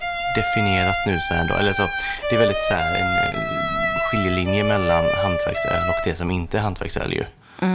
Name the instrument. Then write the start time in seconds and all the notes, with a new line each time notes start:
violin
0.00 F5
1.08 G5
2.22 D5
2.49 D#5
2.78 F5
3.33 E5
4.45 D5
5.54 E5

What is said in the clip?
definierat nu så här ändå. Eller så, det är väldigt så här en eh, skiljelinje mellan hantverksöl och det som inte är hantverksöl ju.